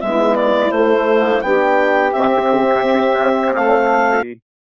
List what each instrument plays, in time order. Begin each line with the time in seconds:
0.00 bassoon G#3, horn B3, saxophone E4, clarinet E5
0.35 clarinet D5
0.71 bassoon A3, horn A3, clarinet C5
1.41 bassoon B3, horn D4, saxophone G4, clarinet G5
2.12 horn C4, bassoon C4, clarinet E5
3.54 bassoon A3, saxophone A4, clarinet F5